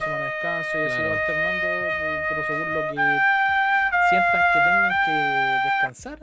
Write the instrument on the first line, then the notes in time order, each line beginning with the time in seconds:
trumpet
0.00 D#5
2.96 G5
3.91 F5
4.90 G5